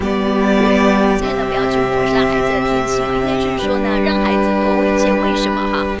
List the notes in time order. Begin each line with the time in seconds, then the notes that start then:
0.00 G3 B3 G4 D5
1.19 C3 C4 E5
3.58 G3 D4 B4